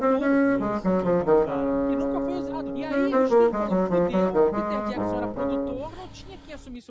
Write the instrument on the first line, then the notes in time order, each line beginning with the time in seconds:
bassoon
0.00 C4
0.19 C#4
0.59 G#3
0.84 F#3
1.03 F3
1.25 D#3
1.46 C#3
2.89 C#4
3.11 C4
3.29 A#3
3.52 G#3
3.69 F#3
3.89 F3
4.12 F#3
4.33 D#3
4.51 G#3
4.95 G#2
5.35 C#3